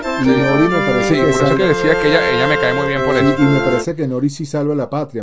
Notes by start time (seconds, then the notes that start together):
0.00 C4 E4 C5 A5
0.23 A#3 D4 D5 G5
0.46 A3
0.70 G3 G4 F5
1.12 C4 C5 E5
1.59 F3 A4 F5
2.92 C4 G4 E5
3.36 A3 F4 F5